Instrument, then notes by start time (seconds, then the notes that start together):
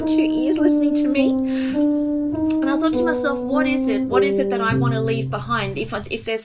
tuba
0.00 D#4
0.57 D4
1.15 C4
1.73 D4
2.33 D#4
2.92 B3
3.51 C4
4.10 G3
4.69 C3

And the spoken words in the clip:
two ears listening to me. And I thought to myself, what is it? What is it that I want to leave behind? If I, if there's